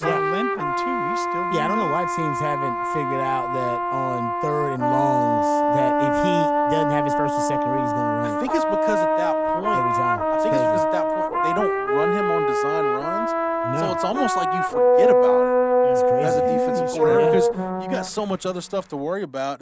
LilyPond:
\new Staff \with { instrumentName = "trombone" } { \time 4/4 \tempo 4 = 106 g'4 f'2.~ | f'1~ | f'8 d'2.~ d'8~ | d'2. dis'4~ |
dis'4 f'4 dis'2 | f'8 g'8 gis'2 e'4~ | e'4 fis'4 b2~ | b2 ais4 fis4 | }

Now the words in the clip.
While Yeah. limping too, he's still. Yeah, I don't dinged know why teams haven't figured out that on third and longs that if he doesn't have his first or second read, he's going to run I it think it's because at that point, every time. I think it's because at that point they don't run him on design runs, no, so it's almost like you forget about it. Yeah. it's crazy. as a And defensive he's coordinator hurt. because you got so much other stuff to worry about.